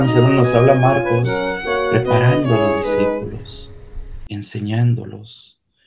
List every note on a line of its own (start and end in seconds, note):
0.00 0.20 D#4
0.00 0.82 F#4
0.00 0.81 D#5
0.00 0.41 A#5
0.23 0.42 C#4
0.42 0.82 B3
0.42 1.23 G#5
0.81 1.22 C#4
0.81 1.20 F4
0.81 1.01 C#5
1.03 1.23 B4
1.20 1.62 F#3
1.20 1.60 C#4
1.20 1.63 A#4
1.20 2.04 F#5
1.63 2.05 A#3
1.63 2.44 F#4
1.63 2.04 C#5
2.04 2.43 B3
2.04 2.45 B4
2.04 2.44 D#5
2.43 2.84 C#4
2.43 2.84 E4
2.43 3.27 G#4
2.43 2.83 C#5
2.83 3.26 G#3
2.83 3.25 D#4
2.83 3.23 B4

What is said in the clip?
mis hermanos, nos habla Marcos, preparando a los discípulos, enseñándolos,